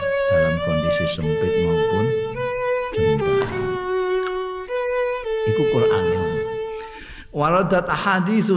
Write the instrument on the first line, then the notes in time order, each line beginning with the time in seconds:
violin
0.00 C#5
0.57 D5
1.22 A4
2.34 B4
2.94 A4
3.19 G4
3.51 F#4
4.68 B4
5.23 A4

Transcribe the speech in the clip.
dalam kondisi sempit maupun jembar. Iku Quran yang Waladat ahaditsu